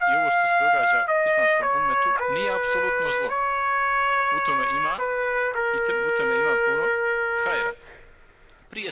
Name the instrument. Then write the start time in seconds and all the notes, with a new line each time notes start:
trumpet
0.00 F5
1.08 D#5
1.62 C#5
2.19 B4
3.29 C#5
4.97 B4
5.55 A#4